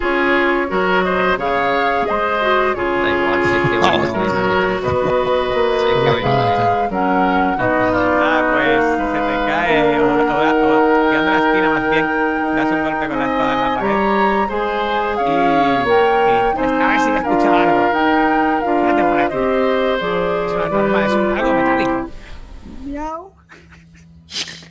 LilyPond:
<<
  \new Staff \with { instrumentName = "flute" } { \time 4/4 \tempo 4 = 87 cis''4. dis''8 f''4 dis''4 | cis''2. dis''4~ | dis''4 f''4 fis''4 dis''8 d''8 | dis''8 f''2 fis''4. |
g''2. gis''4 | ais''4 gis''4 f''4 g''4 | gis''4 f''4 g''4 f''4 | dis''4 d''2 c''4 | }
  \new Staff \with { instrumentName = "oboe" } { \time 4/4 gis'4 ais'8 c''8 cis''4 c''4 | gis'2 ais'4 b'4~ | b'2 ais'4 fis'8 f'8 | fis'4 b'4 ais'2~ |
ais'2. dis''4 | cis''4 c''4 cis''2 | c''4 ais'2~ ais'8 b'8 | c''2 b'4 g'4 | }
  \new Staff \with { instrumentName = "clarinet" } { \time 4/4 f'4 fis'4 gis'4. fis'8 | f'2 fis'2~ | fis'4 gis'4 cis'4 dis'4~ | dis'2 d'4 dis'4~ |
dis'1 | g'4 gis'2 ais'4 | dis'4 f'4 dis'4 f'4 | g'4 gis'4 g'8 f'8 e'4 | }
  \new Staff \with { instrumentName = "bassoon" } { \time 4/4 cis'4 fis4 cis4 gis4 | cis2 fis4 b4 | ais4 gis4 fis4 b4~ | b8 ais8 gis4 ais4 dis4~ |
dis2 dis'4 c'4 | g4 gis4 cis'4 ais4 | c'4 d'4 dis'4 d'4 | c'4 f4 g4 c4 | }
>>